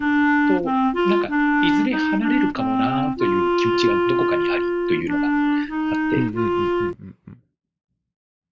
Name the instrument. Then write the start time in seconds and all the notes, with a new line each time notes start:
clarinet
0.00 D4
0.63 C4
0.93 F4
1.28 D4
1.89 D#4
2.20 D4
2.54 C4
3.17 F4
5.05 D4
5.67 D#4
6.33 F4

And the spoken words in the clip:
と、なんか、いずれ離れるかもなという気持ちがどこかにありというのがあって、うんうんうんうんうん、